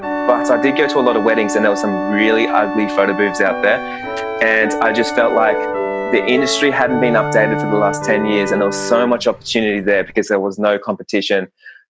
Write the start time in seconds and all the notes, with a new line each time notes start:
0.00 D4 F#4 D5 A5
3.44 B3 G5
4.02 C#4 E4 A4
4.60 D4 F#5
4.86 C#4
5.15 B3 B4
5.44 A3
5.73 G3 E5
6.29 A3 C#4 A4
6.85 D3 D4 F#5
8.00 G3 G4 B4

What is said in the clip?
But I did go to a lot of weddings and there were some really ugly photo booths out there. And I just felt like the industry hadn't been updated for the last 10 years and there was so much opportunity there because there was no competition.